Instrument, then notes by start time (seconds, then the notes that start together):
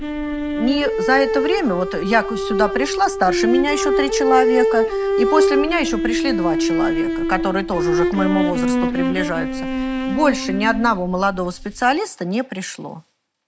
viola
0.00 D4
0.81 A4
1.64 G4
3.26 F4
3.67 G4
4.08 A4
4.89 G4
5.68 E4
7.73 F4
8.14 D4
8.53 B3
8.94 C4
9.15 D4
9.33 C4